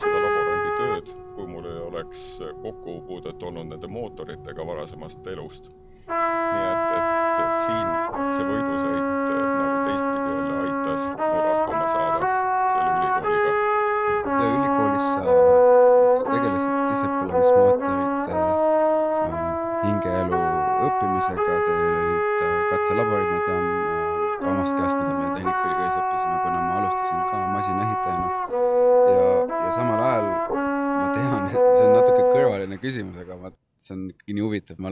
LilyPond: \new Staff \with { instrumentName = "trombone" } { \time 4/4 \tempo 4 = 59 gis'4 fis'2.~ | fis'2 e'2 | cis'2. dis'8 e'8 | fis'4 gis'4 cis'4 b4 |
cis'4 b8 cis'8 dis'4 e'4 | fis'4 gis'2. | cis'4 fis'2. | b4 e'4 cis'4 b4 | }